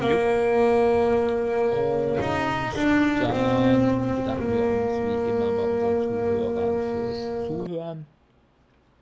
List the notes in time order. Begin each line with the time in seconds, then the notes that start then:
0.00 A#3
2.20 D#4
2.75 D4
3.30 C4
4.39 A#3